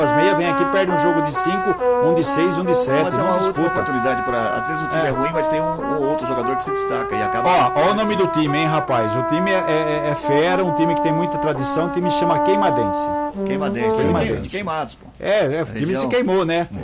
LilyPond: \new Staff \with { instrumentName = "trombone" } { \time 4/4 \tempo 4 = 135 d'4 cis'4 d'4 fis'4 | b4 cis'4 b8 cis'8 e'4 | fis'2.~ fis'8 e'8 | dis'4 cis'8 dis'8 e'8 fis'8 g'4 |
fis'2 e'4 fis'4 | e'2. d'8 cis'8 | d'2 cis'4 d'4~ | d'2 g4 a4 | }